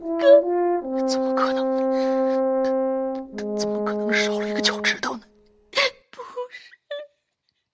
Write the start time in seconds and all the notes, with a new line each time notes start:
0.00 E4
0.42 F4
0.81 C4
3.32 G#3